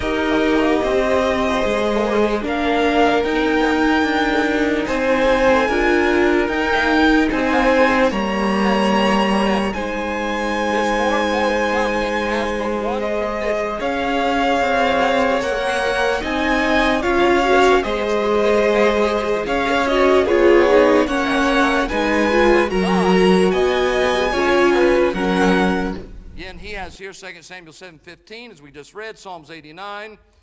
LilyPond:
<<
  \new Staff \with { instrumentName = "violin" } { \time 4/4 \tempo 4 = 74 dis''2. f''4 | g''2 gis''2 | g''4 gis''4 ais''2 | gis''1 |
dis''4 f''2 fis''4 | gis''4 f''4 dis''2 | f''8 dis''8 cis''4 fis''4 gis''4 | ais''4 gis''2 fis''4 | }
  \new Staff \with { instrumentName = "violin" } { \time 4/4 ais'4 c''2 ais'4~ | ais'2 c''4 ais'4~ | ais'4 c''4 cis''2 | c''1~ |
c''4 cis''2. | dis''4 cis''4 c''2 | cis''4 gis'4 cis''4 b'4 | ais'4 dis''4 cis''8 b'8 ais'4 | }
  \new Staff \with { instrumentName = "viola" } { \time 4/4 g'2 gis'4 d'4 | dis'2. f'4 | dis'2 ais2 | dis'1 |
gis'2. ais'4 | dis'4 f'8 fis'8 gis'2~ | gis'8 fis'8 f'8 dis'8 cis'4 dis'8 f'8 | fis'2 f'4 cis'4 | }
  \new Staff \with { instrumentName = "cello" } { \time 4/4 dis'4 c'4 gis4 ais4 | dis'4 d'4 c'4 d'4 | dis'4 c'4 g2 | gis1~ |
gis4 cis'4 c'4 ais4 | c'4 cis'4 gis2 | cis'4 b4 ais4 gis4 | fis4 b4 cis'4 fis4 | }
>>